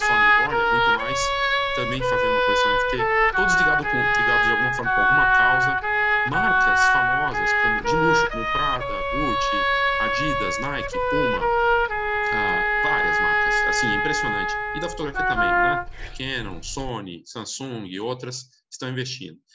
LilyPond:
\new Staff \with { instrumentName = "oboe" } { \time 4/4 \tempo 4 = 121 gis'4 ais'4 cis''2 | b'2 a'8. fis'4 gis'16~ | gis'4.~ gis'16 fis'2 gis'16~ | gis'8. fis'2 gis'4 ais'16~ |
ais'8. dis''4 cis''2~ cis''16~ | cis''2 b'4 ais'4 | gis'1~ | gis'2~ gis'8 fis'8 f'4 | }